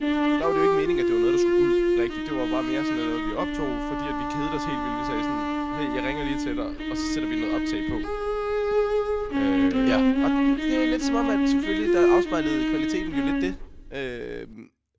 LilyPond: \new Staff \with { instrumentName = "viola" } { \time 4/4 \tempo 4 = 142 d'4 g'4 f'2~ | f'4 dis'2. | d'1~ | d'1 |
dis'2. gis'4~ | gis'2 cis'4 c'4 | cis'4 dis'4 cis'4. dis'8 | f'4 dis'2 cis'4 | }